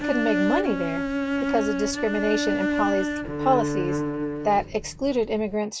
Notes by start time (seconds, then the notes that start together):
0.00 D4
0.64 C#4
1.94 D4
3.27 D3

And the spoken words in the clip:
couldn't make money there because of discrimination and policies that excluded immigrants